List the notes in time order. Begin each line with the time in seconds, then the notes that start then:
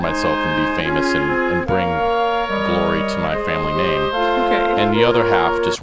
0.00 G#3 D#4 C5 G#5
0.81 C#4 F4 G#4
1.26 C4
1.65 A#3 A#4 C#5 F5
2.48 G3 D#5
3.31 G#3 G#4 C5
3.72 G4
4.11 A3 F4 F5
4.92 A#3 A#4 C#5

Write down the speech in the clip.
myself and be famous and and bring glory to my family name, Okay. and the other half just